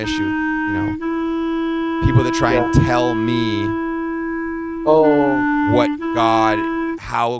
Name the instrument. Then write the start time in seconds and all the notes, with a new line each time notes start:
clarinet
0.00 D#4
0.98 E4
4.99 D4
5.97 E4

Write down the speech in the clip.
issue with you know people that try and tell me Oh. what god how